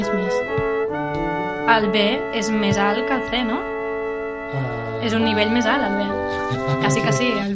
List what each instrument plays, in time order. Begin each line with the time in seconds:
0.00 tuba G#3, trombone E4, horn B4, trumpet E5
0.23 trombone B3
0.46 tuba A3, trombone C#4, horn A4
0.88 tuba D3, trombone D4, trumpet F#5
1.13 tuba E3
1.37 tuba F#3
1.59 tuba D3
1.78 tuba A3, trombone C#4, trumpet E5
5.18 tuba D4, trombone D4, trumpet F#5
5.63 tuba C4
6.07 tuba B3, horn G4, trumpet D5
6.53 tuba C4, trombone C4, trumpet E5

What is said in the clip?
és més? El B és més alt que el C, no? Uh, És un nivell més alt, el B. Que sí, que sí, el